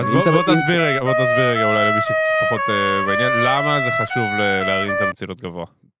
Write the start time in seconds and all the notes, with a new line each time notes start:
0.00 C#5
0.48 F#5
0.77 E5
1.05 D#5
1.54 E5
2.05 D#5
2.56 C#5
3.06 D5
3.56 E5
4.09 F#5
4.60 E5
4.87 D5